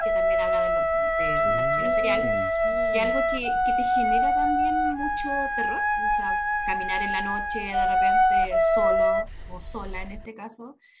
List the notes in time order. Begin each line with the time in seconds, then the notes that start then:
0.00 E5
3.42 F#5
4.93 G#5
7.70 F#5
8.50 E5